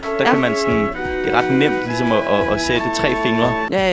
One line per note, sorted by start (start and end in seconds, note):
0.00 0.92 C#4
0.00 0.44 A4
0.00 0.92 C#5
0.00 0.94 E5
0.44 0.90 G#4
0.92 1.85 D#4
0.92 1.84 F#4
0.92 2.76 B4
0.92 1.86 F#5
1.84 3.68 E4
1.84 2.77 E4
1.84 2.78 G#5
2.76 3.68 A3
2.76 3.68 C#5
2.76 3.68 A5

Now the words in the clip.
der Ja. kan man sådan... Det er ret nemt ligesom at, at, at sætte tre fingre ja, ja.